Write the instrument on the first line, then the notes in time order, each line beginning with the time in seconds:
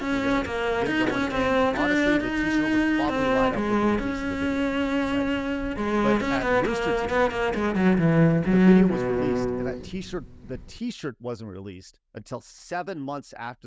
cello
0.00 C#4
0.45 A#3
0.86 D#4
1.09 C#4
1.30 C4
1.76 D4
2.20 D#4
3.08 C4
3.55 G#3
3.99 C#4
5.76 G#3
6.20 C#4
6.41 B3
6.65 A#3
7.09 B3
7.31 A#3
7.54 G#3
7.75 F#3
7.98 E3
8.45 F#3
8.89 B2